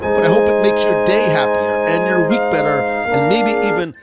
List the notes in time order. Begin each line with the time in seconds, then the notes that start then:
0.00 G#3 D#4 C5 G#5
2.29 F5
3.05 A#3 D4 A#4
3.46 G#4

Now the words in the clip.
but I hope it makes your day happier and your week better and maybe even